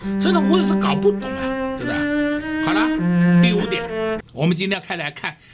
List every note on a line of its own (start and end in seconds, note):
0.02 1.20 G3
1.20 1.80 C4
1.82 2.41 D4
2.41 2.98 D#4
2.98 3.58 F3
3.64 3.89 A#3
3.89 4.19 A3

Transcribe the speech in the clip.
真的我也是搞不懂啊。真的，好了，第五点，我们今天要开来看